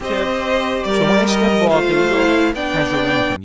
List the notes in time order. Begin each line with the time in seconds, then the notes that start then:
0.00 C4 G4 C5 D#5
0.83 G3 A#4 D5
1.27 D#5
1.68 A3 F4 C5 F5
2.12 E4
2.53 B3 D4 D5 G5